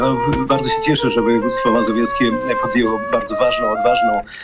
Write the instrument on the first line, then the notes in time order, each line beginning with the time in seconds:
flute
0.00 A#4
0.49 A4
0.97 A#4
1.41 C5
1.87 C#5
2.30 C5
2.81 C#5
3.29 D#5
3.74 F5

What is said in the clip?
No, bardzo się cieszę, że województwo mazowieckie podjęło bardzo ważną, odważną